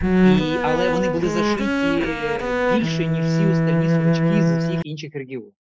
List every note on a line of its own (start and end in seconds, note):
0.02 0.38 F#3
0.38 1.18 B3
1.22 1.58 G#3
1.58 1.98 C#4
2.03 2.40 A#3
2.40 2.80 B3
2.81 4.81 E3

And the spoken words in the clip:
І, Але вони були зашиті більше, ніж всі остальні сорочки з усіх інших регіонів.